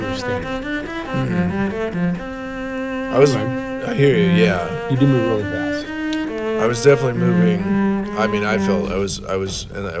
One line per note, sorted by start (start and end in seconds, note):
0.00 0.20 C4
0.20 0.42 B3
0.43 0.62 C4
0.62 0.84 D4
0.86 1.06 E4
1.06 1.27 C4
1.28 1.49 F3
1.49 1.70 G3
1.70 1.92 A3
1.93 2.14 F3
2.18 4.11 C4
4.11 4.53 F3
4.53 4.96 A#3
4.96 5.40 C4
5.40 5.83 D4
5.85 6.28 D#4
6.28 6.71 A3
6.71 7.14 A#3
7.15 7.59 F3
7.60 8.03 G3
8.03 8.46 G#3
8.46 8.90 G3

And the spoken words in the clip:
understand it. I was. Anyway. I hear you. Yeah, You do move really fast. I was definitely moving. I mean, I felt I was, I was, and I